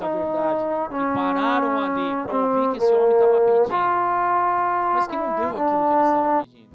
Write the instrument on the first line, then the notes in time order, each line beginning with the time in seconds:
trombone
0.00 D#4
0.90 C#4
2.30 C4
2.77 A#3
3.70 F4
5.08 E4
5.55 D4